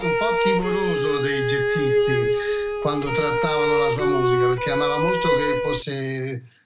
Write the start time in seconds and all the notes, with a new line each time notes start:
0.00 A#4
0.62 G#4
3.06 A#4
3.99 F#4
4.57 B4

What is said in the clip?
un po' timoroso dei jazzisti quando trattavano la sua musica perché amava molto che fosse